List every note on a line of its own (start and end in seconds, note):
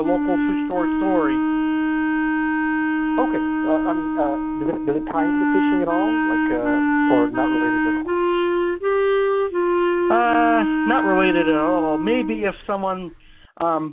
0.00 0.71 D4
0.71 5.10 D#4
5.13 5.85 D4
5.85 6.59 D#4
6.61 7.30 D4
7.30 8.04 D#4
8.04 8.77 F4
8.80 9.51 G4
9.51 10.23 F4
10.23 12.43 D#4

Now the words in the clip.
local fish store story. Okay. Uh, I mean, uh, does it does it tie into fishing at all, like, uh, or not related at all? Uh, not related at all. Maybe if someone um,